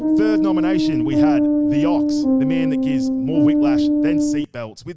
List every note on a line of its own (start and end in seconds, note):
0.00 1.11 D#4
1.12 2.22 D4
2.22 3.32 C4
3.32 4.43 D4